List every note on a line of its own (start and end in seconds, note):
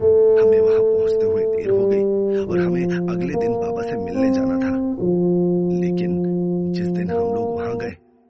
0.00 1.63 A3
1.63 2.47 G3
2.48 3.31 F3
3.33 4.14 A#3
4.14 4.97 C4
5.00 7.08 F3
7.08 7.89 A#3